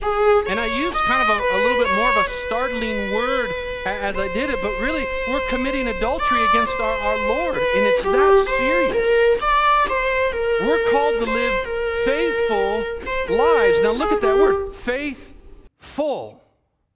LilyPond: \new Staff \with { instrumentName = "viola" } { \time 4/4 \tempo 4 = 131 gis'4 cis''4 dis''4 b'4 | cis''4 b'2.~ | b'4 c''2.~ | c''4. d''4 c''4.~ |
c''8 b'4 g'4 c''4 ais'8~ | ais'8 d''4 c''4 ais'4.~ | ais'8 c''4 ais'2~ ais'8~ | ais'8 c''8 ais'4. gis'8 g'4 | }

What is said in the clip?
And I used kind of a, a, little bit more of a startling word as I did it, but really, we're committing adultery against our, our Lord, and it's that serious. We're called to live faithful lives. Now, look at that word faithful.